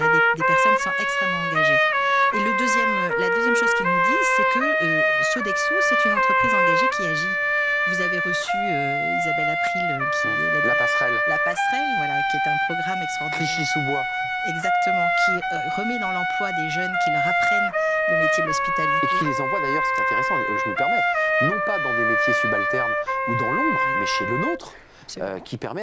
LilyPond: \new Staff \with { instrumentName = "trumpet" } { \time 4/4 \tempo 4 = 78 ais'8 c''8 cis''4 dis''8 cis''8 c''4 | ais'4 c''4 dis''4 d''4 | c''4 d''2 f''4~ | f''4 d''2 g''4~ |
g''8 fis''2~ fis''8 f''4 | fis''2 f''4 dis''4 | cis''4 c''2 f''8 dis''8 | d''2 c''2 | }